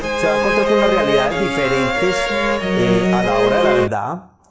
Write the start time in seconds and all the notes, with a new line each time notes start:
0.00 G#3 G#4 C5 G#5
0.65 D#5
1.29 C#4 C#5 F5
1.62 C4
1.95 A#3 A#4
2.29 G#3
2.59 F#3 D#5
3.21 G#3 G#4 C5
3.57 F#4